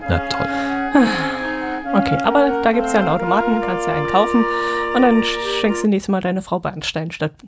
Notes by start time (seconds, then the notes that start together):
0.00 C#3 C#4 G#4 F5
0.46 C#4
0.67 F#5
0.90 C4 D#4 G#5
1.13 C#4
1.39 D#4
1.58 F#5
1.82 C#4 F5
2.25 A#3 A#4 F#5
2.70 A3 C4 C5 F5
3.17 A#3 F4 A#4
3.60 D5
4.05 A#5
5.42 G4
5.65 F4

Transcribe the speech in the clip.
Na toll. Okay, aber da gibt es ja einen Automaten, kannst ja einen kaufen und dann schenkst du nächstes Mal deine Frau Bernstein statt